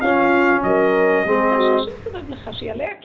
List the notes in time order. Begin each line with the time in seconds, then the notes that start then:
0.00 C#4 F4 F5
0.62 F#3 A#4 D#5
1.25 G#3 C4 G#4
1.55 F#4